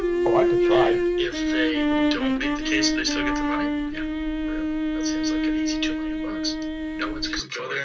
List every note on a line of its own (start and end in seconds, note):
0.00 1.30 F4
1.32 1.73 D#4
1.73 2.17 D4
2.18 2.40 C4
2.42 2.60 D4
2.60 3.04 D#4
3.06 3.92 D4
3.92 7.40 D#4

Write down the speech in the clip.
Oh, I could try. and if they don't make the case, they still get the money? Yeah. Really? That seems like an easy two million bucks. No one's You come just go there forward.